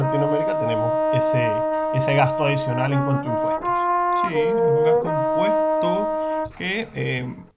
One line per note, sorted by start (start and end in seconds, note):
0.00 2.89 D#4
2.89 3.24 C#4
3.24 3.60 D#4
3.61 4.31 F4
4.31 5.04 A#3
5.05 6.50 D#4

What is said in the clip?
Latinoamérica tenemos ese, ese gasto adicional en cuanto a impuestos. Sí, es un gasto impuesto que eh,